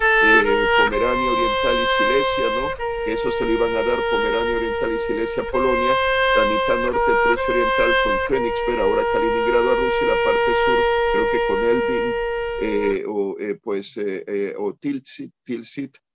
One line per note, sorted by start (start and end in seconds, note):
0.00 0.44 A4
0.44 0.90 A#4
0.91 2.75 C5
2.78 5.53 A#4
5.53 6.91 C5
6.92 7.36 A#4
7.36 8.28 C5
8.32 12.93 A#4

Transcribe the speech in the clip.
eh, Pomerania Oriental y Silesia, ¿no? Que eso se lo iban a dar Pomerania Oriental y Silesia Polonia, la mitad norte Prusia Oriental con Königsberg, ahora Kaliningrado a Rusia, y la parte sur creo que con Elbing eh, o, eh, pues, eh, o Tilsit, Tilsit